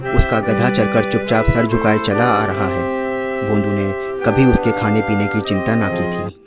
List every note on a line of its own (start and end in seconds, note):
0.00 0.42 C4
0.00 1.26 G4
0.00 0.42 C5
0.00 0.42 E5
0.42 1.25 G3
0.42 1.69 B4
0.42 1.26 D5
1.25 1.67 G#3
1.25 2.10 E4
1.25 1.69 E5
1.67 2.09 A3
1.67 2.10 A4
1.67 2.10 C5
2.09 2.51 B3
2.09 2.51 D4
2.09 5.89 G4
2.09 2.50 D5
2.50 4.19 C4
2.50 4.18 C4
2.50 4.18 E5
4.18 5.43 B3
4.18 5.46 D4
4.18 4.62 G5
4.63 5.44 F5
5.43 5.85 C4
5.43 6.27 D#5
5.49 6.29 C4
5.89 6.29 F3
5.89 6.29 G#4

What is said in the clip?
उसका गधा चरकर चुपचाप सर झुकाए चला आ रहा है। बोंदू ने कभी उसके खाने पीने की चिंता ना की थी,